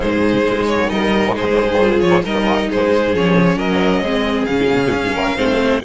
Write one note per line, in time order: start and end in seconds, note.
0.00 0.45 G#2
0.00 1.80 D#4
0.00 0.89 G#4
0.00 0.67 C5
0.45 0.88 G#3
0.67 0.89 C#5
0.88 1.31 G3
0.88 1.34 A#4
0.88 1.34 D#5
1.31 1.76 G#3
1.31 2.24 G#4
1.31 2.00 C5
1.77 1.99 G3
1.77 2.23 F4
2.00 2.24 F3
2.00 2.22 C#5
2.23 2.69 G3
2.23 3.13 D#4
2.23 2.68 A#4
2.23 2.70 D#5
2.69 3.14 G#3
2.69 3.57 G#4
2.69 3.14 C5
3.14 3.56 F3
3.14 4.04 C#4
3.14 3.58 C#5
3.56 4.01 F#3
3.56 4.01 A#4
3.56 4.45 D#5
4.01 4.46 G#3
4.01 4.48 C4
4.01 5.14 G#4
4.45 4.92 C#3
4.45 5.36 C#4
4.45 5.79 F5
4.93 5.37 C#4
5.14 5.36 A#4
5.36 5.81 A3
5.36 5.81 C4
5.36 5.81 C5